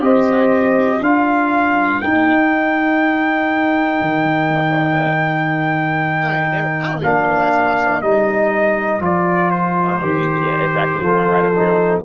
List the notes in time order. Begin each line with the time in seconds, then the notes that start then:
0.00 C4 G4 C5 D#5
1.00 D4 F4 A#4 F5
2.01 D#4 G5
4.01 D#3
7.02 A#3 D4 F5
8.01 G3 D#4 D#5
9.00 F3 F4 D5
9.50 C5
9.99 D#3 G4
11.00 F3 F4 A4
11.55 D#4